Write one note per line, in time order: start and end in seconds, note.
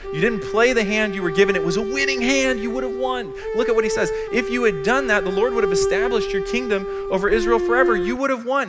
0.02 3.41 G4
3.41 4.27 A4
4.27 7.27 G4
7.28 8.14 F4